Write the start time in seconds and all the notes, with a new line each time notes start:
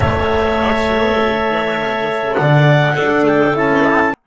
0.00 A3 A4 C#5 E5
2.35 D3 D5 F#5
2.94 D4 A4
3.26 G5
3.53 C#4 E4 A5